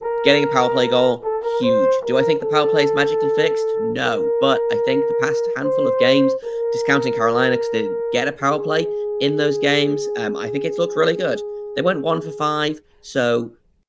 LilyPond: \new Staff \with { instrumentName = "horn" } { \time 4/4 \tempo 4 = 150 ais'2. a'8 ais'8 | c''4 ais'4 a'2~ | a'2 ais'2~ | ais'2 c''2 |
ais'1~ | ais'4 gis'2.~ | gis'1~ | gis'1 | }